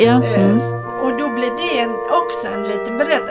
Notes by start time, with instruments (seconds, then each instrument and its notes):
0.00 tuba A#2, trombone A#3, horn F4, trumpet D5
0.82 tuba A#3, trombone F4, horn A#4
1.64 tuba A3
2.45 tuba G3, trombone G4
2.51 trumpet E5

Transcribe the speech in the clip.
Ja. Eh, mm. Och då blir det en, också en liten berättelse.